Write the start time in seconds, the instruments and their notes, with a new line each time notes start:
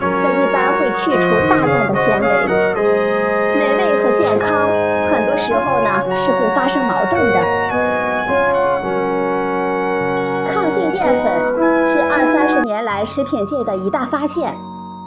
0.00 tuba F#3, trombone C#4, horn A#4, trumpet C#5
0.55 trombone F#4
1.08 tuba F3, horn C5, trumpet D#5
1.39 tuba D#3
1.61 tuba C#3, trombone G#4, horn C#5, trumpet F5
1.93 trombone F#4, horn C5, trumpet D#5
2.19 tuba C#4, trombone G#4, horn C#5, trumpet F5
2.47 tuba F#3, trombone A#4, horn D#5, trumpet F#5
2.75 tuba G#3, trombone G#4, horn C5, trumpet D#5
4.39 trombone D#4, trumpet G#5
5.50 tuba C#4, trombone F4, horn C#5
6.05 tuba F#3, trombone F#4, trumpet A#5
7.15 tuba A#3, trumpet F#5
7.42 trumpet A#5
7.70 tuba B3, horn D#5, trumpet G#5
8.26 tuba C#4, trombone F4, horn C#5
8.53 trumpet F#5
8.81 tuba F#3, trombone C#4, horn A#4
10.98 tuba B3, trombone D#4, horn B4
11.56 trombone E4, tuba E4, trumpet G#5
12.11 tuba D#4
12.38 trombone F#4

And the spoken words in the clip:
则一般会去除大量的纤维，美味和健康很多时候呢是会发生矛盾的。抗性淀粉是二三十年来食品界的一大发现，